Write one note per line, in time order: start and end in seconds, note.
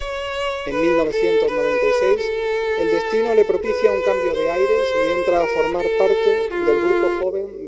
0.00 0.70 C#5
0.70 1.06 B4
1.12 1.47 A4
1.47 2.16 B4
2.16 3.60 A4
3.63 4.33 B4
4.33 5.38 C5
5.38 5.74 A#4
5.79 6.50 A4
6.50 7.23 F4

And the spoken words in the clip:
En 1996, el destino le propicia un cambio de aires y entra a formar parte del grupo joven